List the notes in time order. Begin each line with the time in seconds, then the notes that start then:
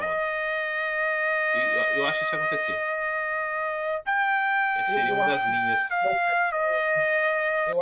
0.00 D#5
4.05 G5
5.90 F5
6.52 D#5